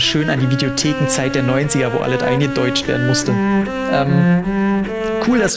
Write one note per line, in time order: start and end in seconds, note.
0.01 0.19 E4
0.19 0.39 D#4
0.40 0.80 C#4
0.84 1.22 C4
1.22 1.62 C#4
1.64 2.04 A#3
2.04 2.41 B3
2.41 2.82 C#4
2.86 3.25 D4
3.25 3.66 G3
3.66 4.06 C4
4.06 4.43 F3
4.43 4.84 G3
4.87 5.27 A3
5.27 5.47 A#3